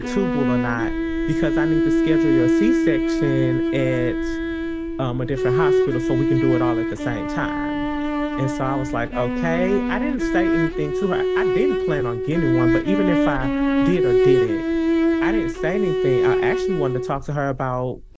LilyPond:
\new Staff \with { instrumentName = "viola" } { \time 4/4 \tempo 4 = 112 b4. e'2~ e'8~ | e'1~ | e'2 fis'4 e'4~ | e'4 d'2.~ |
d'4 b2 e'4 | fis'2. e'4 | d'4 cis'4 fis'4 e'4~ | e'4 fis'2. | }